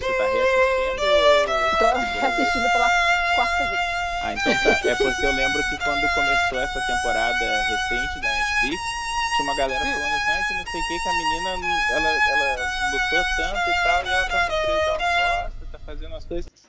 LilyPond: \new Staff \with { instrumentName = "violin" } { \time 4/4 \tempo 4 = 124 c''2 d''4 e''4 | f''1~ | f''4 g''4 fis''2 | f''4. fis''2~ fis''8~ |
fis''4 gis''4 ais''2 | gis''2 ais''2 | gis''2 fis''2 | f''4 fis''8 f''8 dis''4 f''4 | }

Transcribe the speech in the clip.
Você tá reassistindo? Ou... Tô reassistindo pela quarta vez. Ah, então tá. É porque eu lembro que quando começou essa temporada recente da Netflix, tinha uma galera hum. falando assim, ah, que não sei o que, que a menina ela, ela lutou tanto e tal, e ela tá no emprego que ela não gosta, tá fazendo as coisas.